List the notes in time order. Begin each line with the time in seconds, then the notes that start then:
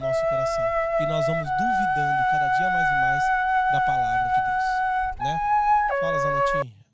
0.00 E5
1.43 F#5
5.19 G#5
5.90 C#5